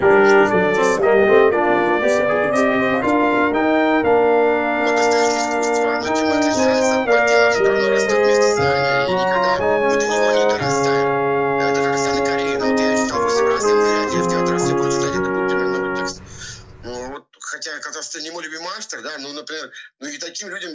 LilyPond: <<
  \new Staff \with { instrumentName = "trumpet" } { \time 4/4 \tempo 4 = 119 ais'4 d''4 dis''4 d''4~ | d''4 dis''4 f''4 g''4 | f''1 | g''4 gis''8 g''8 f''4 dis''4~ |
dis''4 f''4 ais''4 gis''4~ | gis''8 fis''8 f''2.~ | f''4 dis''4 cis''4 c''4 | gis'2 ais'2 | }
  \new Staff \with { instrumentName = "horn" } { \time 4/4 g'4 a'4 g'4 f'4 | d''4. c''8 ais'2~ | ais'1~ | ais'4 c''4 d''4 dis''8 cis''8 |
c''4 cis''2. | c''4 gis'2.~ | gis'2 ais'4 dis'4 | f'2 fis'2 | }
  \new Staff \with { instrumentName = "trombone" } { \time 4/4 d'4. c'8 ais8 c'8 d'4 | g'8 gis'8 g'4 f'4 dis'4 | d'1 | dis'2 ais'2 |
gis'2 fis'8 f'8 dis'8 cis'8 | dis'4 cis'2.~ | cis'4 dis'4 f'8 g'8 gis'4 | c'4 cis'2. | }
  \new Staff \with { instrumentName = "tuba" } { \time 4/4 g4 fis4 g8 a8 ais4 | b4 c'4 d'4 dis'4 | ais1 | dis'8 d'8 c'4 ais4 g4 |
gis4 cis4 fis4 gis4~ | gis4 cis2. | cis'4 c'4 ais4 gis4 | f4 cis4 fis2 | }
>>